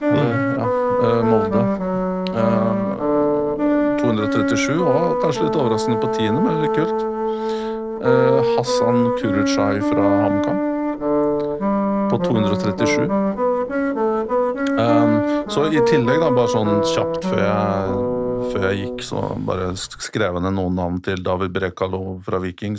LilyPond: \new Staff \with { instrumentName = "bassoon" } { \time 4/4 \tempo 4 = 101 d'8 cis'8 b4 a8 g8 fis4 | g4 d4 d'4 cis'4 | b4 a2.~ | a4. ais4 b4 cis'8~ |
cis'8 d'2 d4 g8~ | g8 f16 fis8. d8 g8 b8 cis'8 a8 | b8 cis'8 d'4 gis8 ais8 b4 | e4 fis4 b,2 | }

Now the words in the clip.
Eller, ja. eh, Molde. Eh, 237, og kanskje litt overraskende på tiende, men litt kult. Eh, Hassan Kurucay fra HamKam på 237. Um, så i tillegg, da, bare sånn kjapt før jeg, før jeg gikk, så bare skrev jeg ned noen navn til David Brekalo fra Viking,